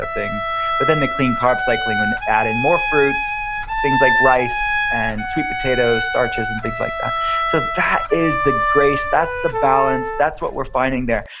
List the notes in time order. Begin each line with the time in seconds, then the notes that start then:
0.00 E5
1.47 F#5
2.21 G#5
3.67 A5
4.38 G#5
5.17 F#5
6.62 E5
8.09 D5
9.16 B4
9.53 A4